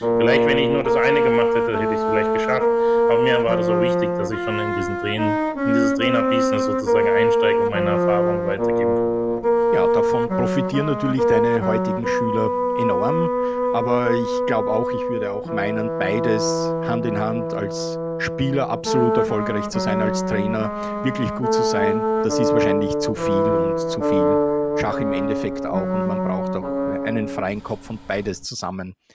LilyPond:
\new Staff \with { instrumentName = "bassoon" } { \time 4/4 \tempo 4 = 70 ais,4 ais4 a4 ais4 | f4 f'4 dis'8 cis'8 c'4 | ais4 f4 ais,4 ais4 | fis8 gis8 ais8 fis8 b2~ |
b2 e2~ | e2 a8 gis8 fis4 | gis4 a4 d4 e4 | d4 cis4 fis4 cis4 | }